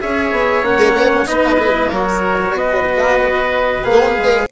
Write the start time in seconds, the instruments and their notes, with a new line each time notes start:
0.00 bassoon C#4, cello G#4, oboe C#5, trumpet E5
0.31 bassoon B3
0.62 bassoon A#3, cello C#4, trumpet F#5
1.26 bassoon B3, cello D#4, oboe B4, trumpet D#5
1.59 cello E4
1.91 bassoon F#3, cello F#4, oboe A#4, trumpet C#5
2.53 bassoon B3, oboe B4, trumpet D#5
3.84 bassoon A#3, cello G#4, trumpet F5
4.17 bassoon G#3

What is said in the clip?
debemos una vez más recordar dónde